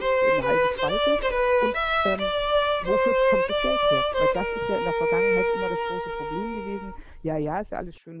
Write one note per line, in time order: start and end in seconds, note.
0.00 0.41 C5
0.41 0.74 B4
0.77 0.88 C5
0.88 1.21 D5
1.22 1.30 C5
1.30 1.74 B4
1.74 2.17 E5
2.19 2.84 D5
2.85 3.49 C5
3.49 4.13 D5
4.13 4.34 C5
4.34 6.95 A#4